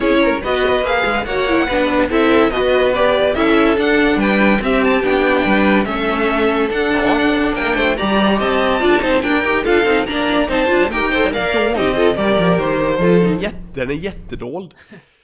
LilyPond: <<
  \new Staff \with { instrumentName = "violin" } { \time 4/4 \tempo 4 = 143 cis''4 dis''4 f''4 fis''4~ | fis''4 e''4 dis''4 d''4 | e''4 fis''4 g''4 e''8 a''8 | g''2 e''2 |
fis''2 g''4 ais''4 | a''2 g''4 f''4 | ais''4 a''4 g''4 f''4 | dis''4 d''4 c''2 | }
  \new Staff \with { instrumentName = "violin" } { \time 4/4 gis'8 ais'8 b'2 cis''4 | b'4 a'4 b'2 | a'2 b'4 g'4~ | g'4 b'4 a'2~ |
a'2 ais'8 c''8 d''4 | dis''4 d''8 c''8 ais'4 a'4 | d''4 c''4 ais'8 c''8 d''4 | g'8 a'8 ais'2 a'4 | }
  \new Staff \with { instrumentName = "viola" } { \time 4/4 e'4 fis'4 gis'4 fis'8 e'8 | d'4 e'4 fis'4 g'4 | e'4 d'2 c'4 | d'2 cis'2 |
d'2. g'4~ | g'4 f'8 dis'8 d'8 g'8 f'8 dis'8 | d'4 dis'8 f'8 g'8 a'8 ais'4 | dis'8 f'8 g'2 f'8 dis'8 | }
  \new Staff \with { instrumentName = "cello" } { \time 4/4 cis'4 b4 ais8 gis8 ais4 | b4 c'4 b2 | cis'4 d'4 g4 c'4 | b4 g4 a2 |
d'2 ais8 a8 g4 | c'4 d'8 c'8 d'8 dis'8 d'8 c'8 | ais4 c'8 d'8 dis'4 ais4 | c'4 g8 f8 dis4 f4 | }
>>